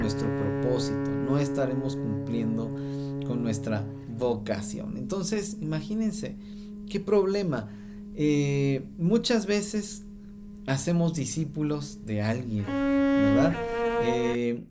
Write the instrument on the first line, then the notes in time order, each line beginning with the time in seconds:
cello
0.00 C#3
4.22 G#3
12.67 C#4
13.53 A#3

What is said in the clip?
nuestro propósito, no estaremos cumpliendo con nuestra vocación. Entonces, imagínense, qué problema. Eh, muchas veces hacemos discípulos de alguien, ¿verdad? Eh,